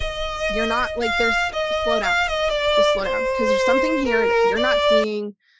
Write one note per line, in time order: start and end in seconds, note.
0.00 1.00 D#5
1.01 1.52 F5
1.52 2.03 D#5
2.03 2.28 F5
2.28 2.49 D#5
2.49 3.00 D5
3.04 4.05 C5
4.05 4.55 A#4
4.56 5.04 D5